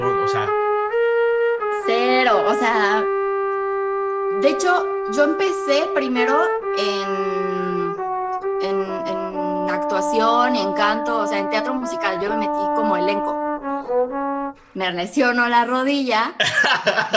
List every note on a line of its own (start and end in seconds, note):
0.00 0.45 G4
0.45 0.90 G#4
0.90 1.58 A#4
1.60 1.82 G#4
1.82 2.28 G4
2.30 2.71 G#4
2.71 6.12 G4
6.15 6.60 A4
6.61 7.97 G4
7.97 8.42 F#4
8.42 8.87 G4
8.87 9.32 E4
9.32 11.81 D4
11.81 12.26 E4
12.27 13.61 D4
13.61 13.83 C#4
13.86 14.09 B3
14.09 14.54 C#4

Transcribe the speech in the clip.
O sea... Cero, o sea, de hecho, yo empecé primero en, en, actuación, en canto, o sea, en teatro musical. Yo me metí como elenco. Me lesionó la rodilla.